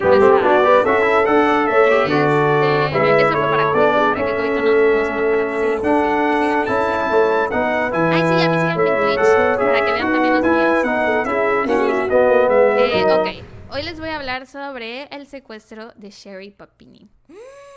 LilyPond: <<
  \new Staff \with { instrumentName = "trumpet" } { \time 4/4 \tempo 4 = 144 g'4 d''4 e''4 fis''4 | e''4 d''2 e''4 | cis''4 d''4 e''2~ | e''2 fis''2 |
a''2 fis''4 gis''4~ | gis''4 e''4 fis''4 e''4 | fis''4 gis''4 fis''4 e''4 | fis''8 e''8 dis''4 e''4 dis''4 | }
  \new Staff \with { instrumentName = "horn" } { \time 4/4 g'4 fis'8 b'8 a'4. d''8 | cis''4 a'2 b'4 | a'4. gis'8 a'2~ | a'1~ |
a'4 cis''4 b'2~ | b'4 cis''2. | b'2~ b'8 a'8 gis'4 | fis'2 b'4 ais'4 | }
  \new Staff \with { instrumentName = "trombone" } { \time 4/4 b8 c'8 d'8 g'8 fis'8 e'8 a'4~ | a'8 g'8 fis'2 e'4~ | e'4 d'4 cis'2~ | cis'2 d'2 |
e'2 dis'4 e'4~ | e'2 a'4 gis'4 | fis'4 e'4 dis'4 e'4 | cis'4 b2 dis'4 | }
  \new Staff \with { instrumentName = "tuba" } { \time 4/4 g8 a8 b4 cis'4 d'4 | a4 d2 gis4 | a4 b4 cis'4 a4~ | a2 d'2 |
cis'4 a4 b4 e4~ | e4 a8 gis8 a8 b8 cis'4 | dis'4 e'4 b4 cis'4 | ais4 b8 ais8 gis4 fis4 | }
>>